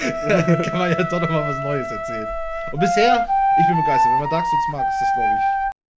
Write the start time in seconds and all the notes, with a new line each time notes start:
0.00 E5
2.75 F5
3.27 G5
3.72 A5
4.23 A#5
4.77 G5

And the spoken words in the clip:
Kann man ja doch noch mal was Neues erzählen. Und bisher, ich bin begeistert. Wenn man Dark Souls mag, ist das, glaube ich,